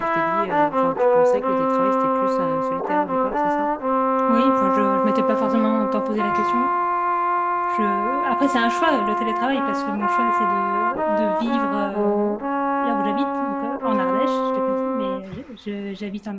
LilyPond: \new Staff \with { instrumentName = "trombone" } { \time 4/4 \tempo 4 = 126 e'4 d'8 c'8 b4 c'4~ | c'2 d'8 c'8 d'4 | c'1~ | c'4 f'2.~ |
f'1 | cis'4 f'2 dis'4 | cis'4 gis4 cis'2~ | cis'4 c'2. | }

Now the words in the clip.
Tu t'es dit, euh, enfin, tu pensais que le télétravail c'était plus solitaire au départ, c'est ça? Oui, enfin, je ne m'étais pas forcément tant posé la question. Je... Après, c'est un choix, le télétravail, parce que mon choix, c'est de, de vivre là où j'habite, donc euh, en Ardèche, je ne l'ai pas dit, mais j'habite en